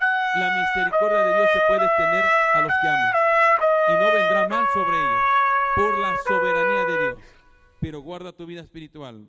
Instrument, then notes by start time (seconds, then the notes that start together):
trumpet
0.00 F#5
0.91 D#5
1.77 E5
2.68 F#5
3.13 E5
3.60 D#5
4.50 C#5
6.25 B4